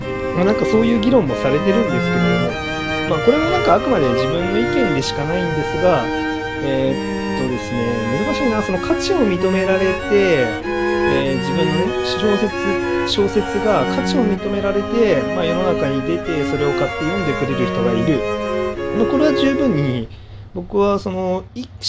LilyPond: <<
  \new Staff \with { instrumentName = "violin" } { \time 4/4 \tempo 4 = 96 c''2 dis''4 f''4 | g''4 f''4 dis''4 f''4 | g''2. ais''4 | gis''2. ais''8 gis''8 |
fis''4 gis''4 ais''4 gis''4~ | gis''4 fis''2 dis''4~ | dis''2 f''2 | dis''2 cis''2 | }
  \new Staff \with { instrumentName = "violin" } { \time 4/4 g'2 c''4. d''8 | dis''4 d''4 c''4 ais'4~ | ais'1 | c''2 cis''2~ |
cis''4 b'4 ais'4 dis''4 | cis''8 b'8 ais'2 gis'4~ | gis'2. cis''4~ | cis''4 c''4 gis'2 | }
  \new Staff \with { instrumentName = "viola" } { \time 4/4 dis'2. gis'4 | ais'4. gis'8 g'4 f'4 | dis'1~ | dis'2 f'4 fis'4 |
cis'8 dis'8 f'4 fis'2 | f'4 cis'2 c'4~ | c'2 cis'8 f'8 ais'4~ | ais'4 gis'8 fis'8 f'2 | }
  \new Staff \with { instrumentName = "cello" } { \time 4/4 c'4. ais8 gis8 g8 f4 | dis4 ais4 c'4 d'4 | dis'2. g4 | gis2 cis'4 fis8 gis8 |
ais4 gis4 fis4 b4 | cis'4 ais4 fis4 gis4~ | gis2 cis'8 c'8 ais8 gis8 | fis4 gis4 cis2 | }
>>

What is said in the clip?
まあ、なんかそういう議論もされてるんですけれども、まあ、これもなんかあくまで自分の意見でしかないんですがえーっとですね難しいなその価値を認められて、えー自分のね小説小説が価値を認められて、まあ、世の中に出てそれを買って読んでくれる人がいる。これは十分に僕はその一